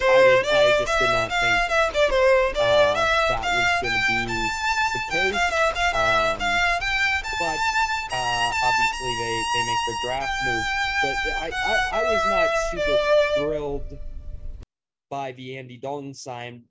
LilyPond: \new Staff \with { instrumentName = "violin" } { \time 4/4 \tempo 4 = 141 c''4 d''4 e''4 f''4 | e''8 d''8 c''4 d''4 e''4 | f''4 g''4 a''2 | g''8 f''8 e''8 f''8 e''4 f''4 |
g''4 a''2 ais''4 | a''4 ais''2. | g''2. fis''4 | e''2 d''2 | }